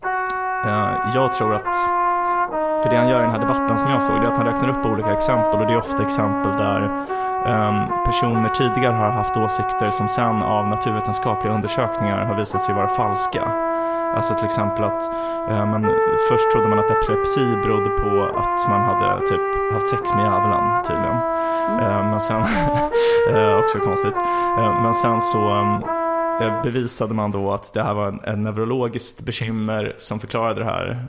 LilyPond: \new Staff \with { instrumentName = "trombone" } { \time 4/4 \tempo 4 = 72 fis'2 f'4 dis'4 | cis'2 dis'4 cis'4~ | cis'8 fis'4 f'8 fis'2~ | fis'2 e'4 fis'4 |
e'2. a'4~ | a'8 g'4. f'4 g'4 | f'4 e'2 d'8 ais'8 | a'8 g'8 f'2 e'4 | }